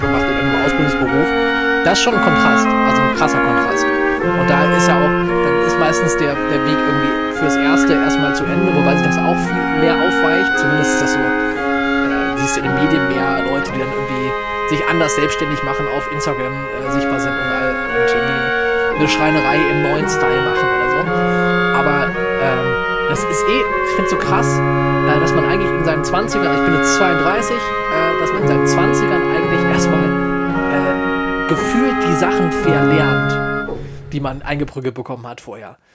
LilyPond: <<
  \new Staff \with { instrumentName = "oboe" } { \time 4/4 \tempo 4 = 57 f''4 fis''4 f''8 dis''8 cis''4 | c''4 cis''4 dis''4 f''8 fis''8 | gis''4 fis''2 f''8 fis''16 gis''16 | fis''8 f''8 dis''2. |
f''4 fis''4 gis''4 fis''4 | f''4 dis''4. cis''4.~ | cis''4 f''4 dis''4 cis''4~ | cis''4 dis''2 f''4 | }
  \new Staff \with { instrumentName = "trumpet" } { \time 4/4 gis'4 ais'4 cis''8 c''8 f'8 g'8 | a'4 ais'4 gis'2~ | gis'4 ais'4 gis'2 | ais'4 c''2. |
cis''2 c''4 ais'8 c''8 | cis''4. ais'8 c''4 gis'4~ | gis'4 cis''4 c''4 gis'4~ | gis'4 ais'4 gis'2 | }
  \new Staff \with { instrumentName = "clarinet" } { \time 4/4 cis'2 c'4 cis'8 dis'8 | f'2 dis'4 cis'4~ | cis'8 c'8 cis'4 dis'4 cis'4~ | cis'4 gis'2.~ |
gis'4 ais'4 dis'8 f'8 fis'4 | gis'4 ais'4 gis'8 fis'8 f'4~ | f'4 gis'4. fis'8 f'4 | cis'2 c'4 gis4 | }
  \new Staff \with { instrumentName = "double bass" } { \time 4/4 cis'8 c'8 ais4 a4 ais4 | f4 ais4 c'4 cis'4 | f4 ais4 c'4 cis'4 | fis4 gis2. |
cis'8 c'8 ais4 gis4 dis4 | f4 fis4 gis4 cis4~ | cis4 cis'4 gis4 cis4 | f4 fis4 gis4 cis4 | }
>>